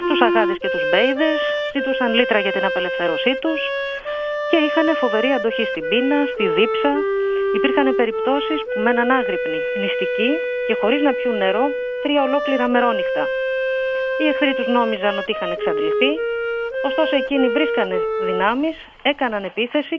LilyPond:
\new Staff \with { instrumentName = "clarinet" } { \time 4/4 \tempo 4 = 104 f'4 c''4 d''4 c''4~ | c''2 cis''4 d''4~ | d''4. c''8 b'4 a'4 | g'2 a'4 b'4~ |
b'1~ | b'4 d''4 c''2~ | c''2 cis''8 dis''8 gis'4 | ais'4 c''4 ais'4 a'4 | }